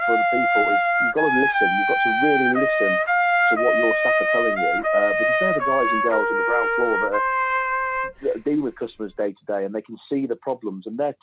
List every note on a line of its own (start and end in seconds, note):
0.00 1.14 F5
1.16 1.53 G#5
1.53 2.54 G5
2.54 3.05 D#5
3.06 3.56 F5
3.56 4.55 D#5
4.55 4.81 F5
4.83 5.59 D#5
5.59 6.10 C#5
6.11 7.12 A#4
7.12 8.14 C5